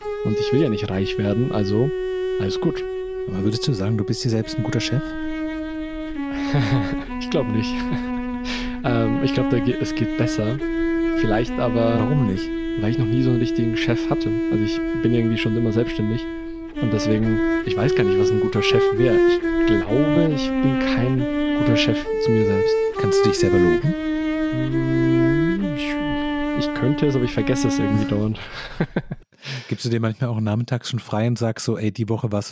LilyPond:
\new Staff \with { instrumentName = "viola" } { \time 4/4 \tempo 4 = 68 gis'4 fis'2.~ | fis'4 dis'2 cis'4 | b2 cis'4 dis'4 | e'4 b4 e'2~ |
e'2. d'8 e'8 | fis'4 g'8 f'8 e'8 d'8 c'4 | d'4 a'4 g'8 f'8 dis'4 | e'4 d'2 cis'4 | }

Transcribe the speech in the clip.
Und ich will ja nicht reich werden, also alles gut. Aber würdest du sagen, du bist dir selbst ein guter Chef? ich glaube nicht. ähm, ich glaube, es geht besser. Vielleicht aber. Warum nicht? Weil ich noch nie so einen richtigen Chef hatte. Also ich bin irgendwie schon immer selbstständig. Und deswegen, ich weiß gar nicht, was ein guter Chef wäre. Ich glaube, ich bin kein guter Chef zu mir selbst. Kannst du dich selber loben? Mm, ich könnte es, aber ich vergesse es irgendwie dauernd. Gibst du dir manchmal auch nachmittags schon frei und sagst so, ey, die Woche warst